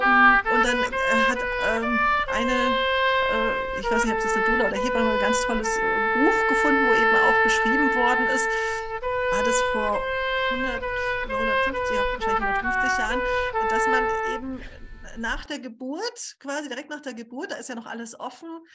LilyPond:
\new Staff \with { instrumentName = "oboe" } { \time 4/4 \tempo 4 = 133 g'4 a'8 b'8 c''4 b'4 | d''4 c''2.~ | c''8 ais'8 a'4. b'4.~ | b'8 a'2.~ a'8~ |
a'1 | b'2 c''2 | b'4 c''4 b'4 a'8 g'8 | fis'4 b'4 a'2 | }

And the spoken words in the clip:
Ähm, und dann äh, hat ähm, eine, äh, ich weiß nicht, ob es jetzt eine Dula oder Hebamme, ein ganz tolles äh, Buch gefunden, wo eben auch beschrieben worden ist, war das vor 100 oder 150, ja, wahrscheinlich 150 Jahren, dass man eben nach der Geburt, quasi direkt nach der Geburt, da ist ja noch alles offen,